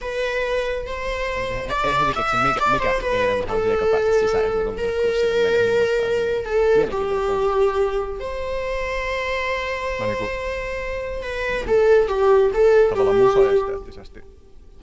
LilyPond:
\new Staff \with { instrumentName = "viola" } { \time 4/4 \tempo 4 = 139 b'2 c''2 | d''4 e''4 d''8 c''8 b'4 | a'2. ais'4~ | ais'2. a'4 |
g'2. c''4~ | c''1~ | c''2 b'4 a'4 | g'4 a'4 g'2 | }